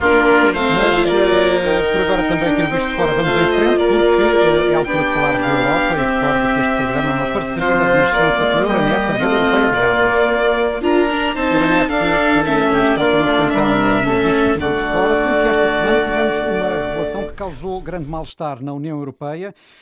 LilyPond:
<<
  \new Staff \with { instrumentName = "violin" } { \time 4/4 \tempo 4 = 111 ais'4 f''4 d''4 g''4~ | g''2 f''8 dis''8 d''4~ | d''4 g''4 f''4 e''4~ | e''2 c''4 d''4 |
dis''2 d''2 | ais''4 a''4 f''4 e''4 | d''4 e''2 d''4~ | d''1 | }
  \new Staff \with { instrumentName = "oboe" } { \time 4/4 f'4 c''4 ais'2~ | ais'4 c''2 ais'4~ | ais'4 g'2.~ | g'2 f'2 |
g'4 f'2. | ais'4 c''4 a'4. g'8 | f'4 ais'4 a'4 fis'4~ | fis'1 | }
  \new Staff \with { instrumentName = "viola" } { \time 4/4 d'4 c'8 f'4. dis'4~ | dis'2 f'2~ | f'4 d'2 c'4~ | c'2. ais4~ |
ais4 c'4 ais2 | f'8 d'8 dis'4 d'4 cis'4 | d'2 cis'4 a4~ | a1 | }
  \new Staff \with { instrumentName = "bassoon" } { \time 4/4 ais4 a4 ais4 dis4 | dis'8 d'8 c'8 ais8 a4 ais4~ | ais4 b2 c'4~ | c'4 c4 f4 ais8 gis8 |
g4 a4 ais2 | d'4 c'4 d'4 a4 | ais8 a8 g4 a4 d4~ | d1 | }
>>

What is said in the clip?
E, sim, e de Mas eh, por agora também aqui no Visto de Fora vamos em frente porque eh, é a altura de falar de Europa e recordo que este programa é uma parceria da Renascença com a Euronet, a rede europeia de rádios. Euronet que eh, está connosco então eh, no Visto de Fora, sendo que esta semana tivemos uma revelação que causou grande mal-estar na União Europeia.